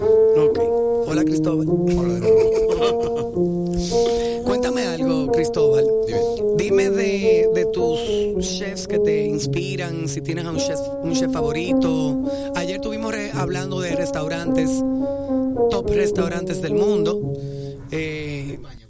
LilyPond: \new Staff \with { instrumentName = "tuba" } { \time 4/4 \tempo 4 = 108 a4 ais4 dis4 f4 | a4 ais4 f4 ais4 | b4 c'8 ais8 a4 ais8 gis8 | g4 a4 ais8 gis8 fis4 |
gis4 cis2 cis'4 | c'8 ais8 c'4 cis'2 | cis4 cis'4 c'4 cis'8 c'8 | ais8 gis8 fis4 gis4 cis4 | }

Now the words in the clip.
Ok. Hola, Cristóbal. Hola de nuevo. Cuéntame algo, Cristóbal. Dime. Dime de, de tus chefs que te inspiran, si tienes a un chef, un chef favorito. Ayer estuvimos re- hablando de restaurantes, top restaurantes del mundo. Eh,